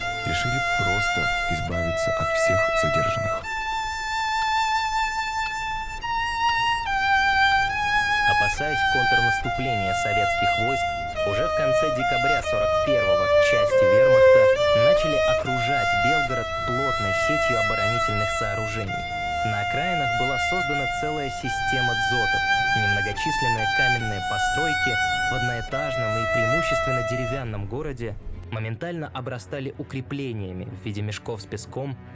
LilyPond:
\new Staff \with { instrumentName = "violin" } { \time 4/4 \tempo 4 = 70 f''2 e''2 | a''2. ais''4 | g''4 gis''4 g''4 f''4~ | f''4 dis''4 f''8 dis''8 d''4 |
c''4 d''8 dis''8 f''4 e''4~ | e''2 f''2~ | f''4 g''2 a''8 g''8 | fis''2 e''2 | }